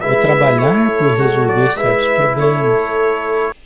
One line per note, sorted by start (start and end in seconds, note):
0.00 0.61 G#3
0.00 1.18 E4
0.00 0.59 B4
0.00 0.58 E5
0.58 1.17 A3
0.58 1.76 A4
0.58 1.46 C#5
1.17 1.45 G#3
1.17 1.77 F#4
1.45 1.74 F#3
1.45 1.76 D5
1.74 2.33 G#3
1.74 3.52 E4
1.74 2.34 B4
1.74 2.35 E5
2.34 3.52 A3
2.34 3.52 A4
2.34 3.52 C#5